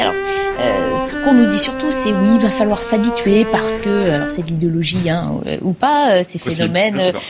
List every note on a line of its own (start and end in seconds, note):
0.00 0.55 G4
0.55 1.09 C4
1.11 1.63 D4
1.63 2.70 C4
2.70 3.25 A#3
3.28 3.79 A3
3.79 4.07 A#3
4.08 4.36 D4